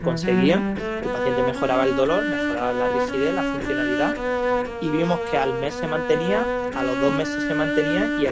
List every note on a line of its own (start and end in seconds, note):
0.01 0.22 E3
0.22 0.48 F#3
0.50 0.76 G3
0.78 1.03 A3
1.03 1.54 B3
1.54 2.05 C#4
2.06 2.57 D4
2.58 3.08 B3
3.08 3.60 C#4
3.65 4.16 D4
4.16 4.65 B3
4.65 5.69 A#3
5.69 6.72 B3
6.73 7.21 C#4
7.21 8.25 D4